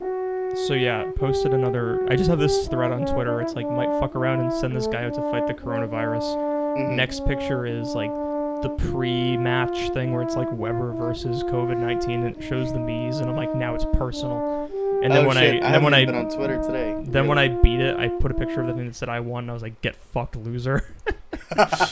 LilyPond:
\new Staff \with { instrumentName = "horn" } { \time 4/4 \tempo 4 = 102 fis'2 g'4 fis'4 | g'8 e'8 cis'8 d'16 e'16 d'4 e'4 | a8 d'4 cis'8 d'2 | cis'4 d'2 f'4~ |
f'4 e'4 f'8 e'8 f'4~ | f'4 dis'2. | d'4 g'4 f'4 dis'4~ | dis'4 f'2 e'4 | }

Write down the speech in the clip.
so yeah, posted another. I just have this thread on Twitter. It's like might fuck around and send this guy out to fight the coronavirus. Mhm. Next picture is like the pre-match thing where it's like Weber versus COVID nineteen, and it shows the Mii's, and I'm like, now it's personal. And then oh, when shit. I, I then when I, been on Twitter today. then when I beat it, I put a picture of the thing that said I won. And I was like, get fucked, loser.